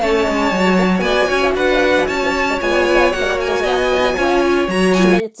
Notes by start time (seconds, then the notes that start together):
0.00 A3 C#4 C#5 A5
0.28 G#3
0.51 F#3 F#4
0.99 B3 D5 G#5
1.27 C#4 C#5
1.55 D4 B4 F#5
2.07 C#4 C#5 A5
2.60 B3 F4 G#5
3.12 A#3 F#4 F#5
3.40 G#5
3.63 B3 D#5
4.16 C#4 F4 C#5
4.67 F#3 F#4 A#5
4.93 F4 G#5